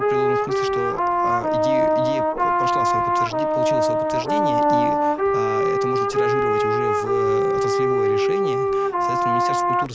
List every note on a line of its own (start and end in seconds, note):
0.00 0.47 G#4
0.48 0.95 G4
0.96 1.42 F4
1.42 2.36 D#4
2.37 3.31 F4
3.31 4.25 D#4
4.26 5.17 D4
5.17 6.11 G4
6.12 7.05 G#4
7.05 8.92 G4
8.92 9.86 F4